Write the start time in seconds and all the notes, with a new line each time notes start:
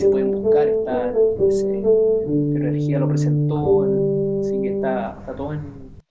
0.00 G3
0.43 A3
0.90 B3
1.13 A3
1.38 G3
1.83 A3
2.26 D3
3.64 G3